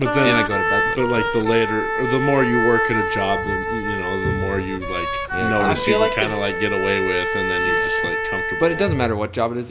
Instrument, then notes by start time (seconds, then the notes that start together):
oboe
0.03 D4
0.49 A4
0.98 A#4
1.44 A4
4.80 C#5
5.28 F#4
5.73 B4
6.25 A4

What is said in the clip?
But then- and I go to bed late. but like It's the later or the more you work at a job, the you know the more you like Yeah, notice I feel you like can kind of like get away with, and then you're Yeah. just like comfortable. But it doesn't matter what job it is.